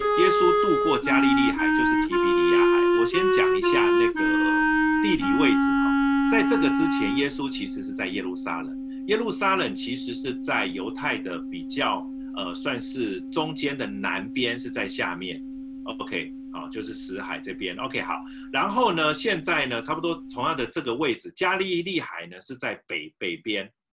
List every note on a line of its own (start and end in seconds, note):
0.00 1.02 G#4
1.02 1.54 C#4
1.55 2.07 D#4
2.10 3.10 F4
3.10 3.60 F#4
3.60 4.12 F4
4.13 5.17 D#4
5.18 7.23 C#4
7.23 20.68 C4